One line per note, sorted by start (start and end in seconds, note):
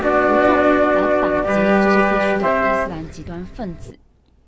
0.00 1.44 B3
0.00 1.43 D4
0.00 1.47 F#4
0.00 2.40 D5
1.43 2.40 G3
1.43 2.87 G4
1.43 2.42 B4
2.40 2.88 C4
2.40 2.90 C5
2.40 2.88 E5